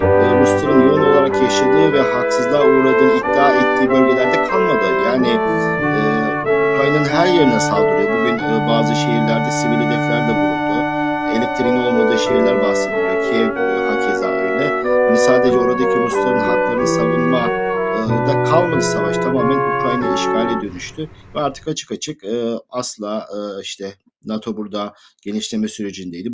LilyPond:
<<
  \new Staff \with { instrumentName = "trumpet" } { \time 4/4 \tempo 4 = 93 g'4. a'8 b'2 | c''4 d''4 e''4 c''4 | d''2 e''4 fis''4 | e''4 fis''2.~ |
fis''2. e''4~ | e''4 fis''4 e''4 d''4 | cis''4 b'4 cis''2 | b'2 cis''4 a'4 | }
  \new Staff \with { instrumentName = "horn" } { \time 4/4 d'4 e'8 fis'8 g'4 b'4 | a'4 g'2 a'4~ | a'1~ | a'1~ |
a'2 b'2 | a'8 g'8 fis'2.~ | fis'4 b'2 ais'4 | fis'4 gis'2 fis'4 | }
  \new Staff \with { instrumentName = "trombone" } { \time 4/4 b4 c'4 d'4 e'4~ | e'4 d'4 c'8 d'8 e'4 | a4 fis'4 cis'4 d'4~ | d'8 cis'8 d'2.~ |
d'1 | cis'2. b4~ | b8 ais8 d'4 g'4 fis'8 e'8 | d'4 e'4 f'4 cis'4 | }
  \new Staff \with { instrumentName = "tuba" } { \time 4/4 g,4 g2 gis4 | a4 b4 c'8 b8 a8 g8 | fis8 e8 d4 a4 d'8 d8 | a4 d2. |
d'4. cis'8 b8 a8 g4 | a4 ais2 b4 | fis4 g8 fis8 e4 fis4 | b,4 f4 cis4 fis4 | }
>>